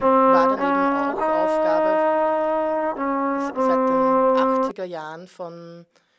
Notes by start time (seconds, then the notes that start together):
0.00 C4
0.57 C#4
1.19 D#4
2.96 C#4
3.53 C4